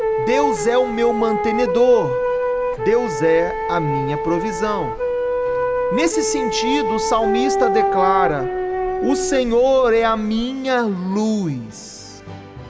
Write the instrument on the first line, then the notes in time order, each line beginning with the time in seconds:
flute
0.00 A4
0.56 G#4
1.64 B4
2.77 A4
4.97 B4
6.11 A4
7.21 G4
8.34 F#4